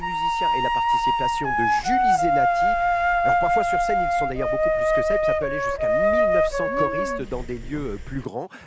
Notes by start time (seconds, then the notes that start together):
0.00 A#5
1.44 G#5
1.83 F#5
2.17 F5
4.34 D#5
5.41 C#5
5.77 D#5
6.51 C#5